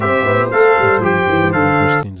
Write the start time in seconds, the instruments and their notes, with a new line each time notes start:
0.00 tuba C4, trombone G4, horn C5, trumpet E5
0.25 tuba B3
0.51 tuba A3, trombone A4, trumpet F5
0.78 tuba G3
1.01 tuba F3, trombone G4, trumpet G5
1.29 tuba E3
1.52 tuba D3, trombone A4, trumpet F5